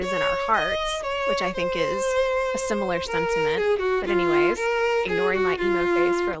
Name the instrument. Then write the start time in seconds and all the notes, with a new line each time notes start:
violin
0.02 C#5
0.53 D#5
1.02 C#5
1.53 C5
3.06 A#4
3.56 G#4
3.78 F#4
4.06 F4
4.56 A#4
5.08 G#4
5.33 F#4
5.57 F4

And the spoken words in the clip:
is in our hearts, which I think is a similar sentiment. But, anyways, ignoring my emo phase for a